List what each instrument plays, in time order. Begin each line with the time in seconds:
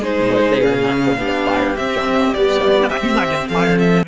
0.00 cello G#3, viola D#4, violin G#4 C5
0.60 cello C#3, viola C#4, violin F5
1.17 cello B3, viola D4, violin G4
1.76 cello C4, viola C4, violin E5
2.33 viola G3, cello B3, violin D5
2.89 viola C4, cello C4, violin E5
3.48 cello F3, violin A4 F5
3.79 violin E5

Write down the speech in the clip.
but they are not going to fire John Elway. So No, he's not getting fired. If